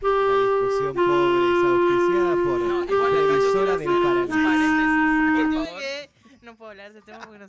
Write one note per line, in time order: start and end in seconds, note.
0.02 0.94 G4
0.94 2.88 F4
2.88 3.80 G4
3.83 4.28 F4
4.28 5.65 D#4